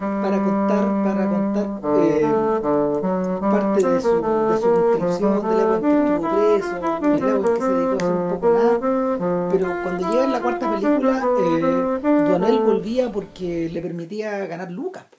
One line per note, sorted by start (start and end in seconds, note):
0.00 1.79 G3
1.81 2.21 D3
2.21 2.61 A3
2.61 3.01 D3
3.01 3.40 F#3
3.40 3.80 G3
3.81 4.01 C4
4.02 4.21 A#3
4.21 4.60 A3
4.60 4.98 A#3
4.98 5.18 F3
5.20 5.40 G3
5.41 5.80 A3
5.80 6.20 D4
6.22 6.60 E4
6.60 6.80 F4
6.81 7.01 E4
7.01 7.19 D4
7.19 7.39 C4
7.42 7.58 A#3
7.58 7.97 C4
7.97 8.37 F3
8.41 8.80 A#3
8.80 9.18 C4
9.18 9.58 F3
9.63 10.01 F4
10.01 10.40 E4
10.40 10.60 F4
10.61 10.81 E4
10.82 11.01 D4
11.01 11.19 C4
11.19 11.59 B3
11.60 12.00 C4
12.03 12.39 D4
12.39 12.79 A3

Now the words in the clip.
para contar para contar eh, parte de su, de su inscripción, de la época en que Mm. estuvo preso, y de Mm. la época en que se dedicó a hacer un poco nada. Pero cuando llega en la cuarta película, eh, Duanel volvía porque le permitía ganar lucas.